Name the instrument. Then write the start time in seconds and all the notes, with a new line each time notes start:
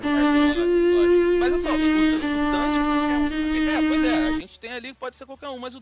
viola
0.03 D4
0.55 F4
1.64 D#4
2.21 D4
3.30 D#4